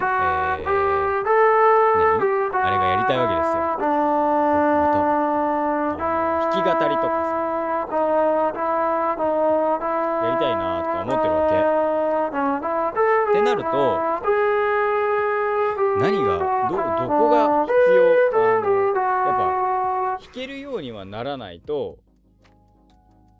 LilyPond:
\new Staff \with { instrumentName = "trombone" } { \time 4/4 \tempo 4 = 95 fis'4 g'4 a'4. g'8 | fis'4 e'4 d'2~ | d'4. e'2~ e'8~ | e'8 dis'4 e'4 dis'4 e'8~ |
e'4. dis'2 cis'8 | e'8 a'8 gis'8 e'4 gis'4.~ | gis'4 g'4 fis'8 e'8 d'4 | b'4 a'8 g'8 fis'2 | }